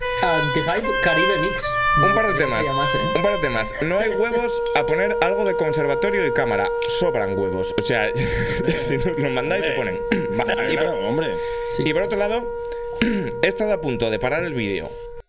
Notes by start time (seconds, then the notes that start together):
0.00 B4
0.82 C5
1.61 D5
2.41 C5
4.00 A#4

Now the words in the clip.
Anti-hype Caribe Mix. Un par de temas. llamase. Un par de temas. No hay huevos a poner algo de conservatorio y cámara. Sobran huevos. O sea, si nos los mandáis se ponen. Vale, y por- Claro, hombre. Y por otro lado, he estado a punto de parar el vídeo